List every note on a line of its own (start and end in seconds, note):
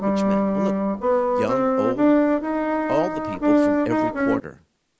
0.00 0.97 G3
1.00 1.46 B3
1.46 1.95 C4
1.96 2.41 D4
2.41 3.38 D#4
3.40 3.88 D4
3.88 4.13 D#4
4.13 4.37 C#4